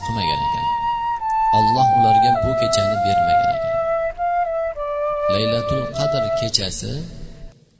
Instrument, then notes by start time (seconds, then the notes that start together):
flute
0.00 A#5
1.19 A5
1.77 G5
2.34 E5
2.94 F5
3.52 E5
4.17 F5
4.44 E5
4.74 D5
5.92 E5